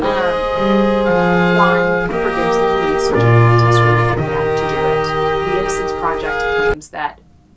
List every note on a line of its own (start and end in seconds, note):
0.00 0.56 G#3
0.00 2.09 G#4
0.00 2.07 C5
0.00 1.04 D#5
0.56 1.08 G3
1.04 2.09 F3
1.04 2.08 F5
2.09 3.12 A#3
2.09 3.13 G4
2.09 6.74 A#4
2.09 3.14 D#5
3.13 4.18 A#2
3.13 4.16 F4
3.13 4.16 D5
4.16 6.74 D#3
4.16 6.22 G4
4.16 6.23 D#5
6.22 6.73 G#4
6.22 6.74 F5